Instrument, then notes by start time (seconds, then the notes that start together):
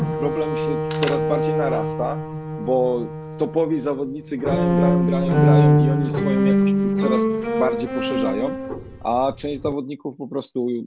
double bass
0.00 D#3
4.48 F3
5.31 D3
6.17 G3
7.02 A3
7.43 A#3
7.85 C4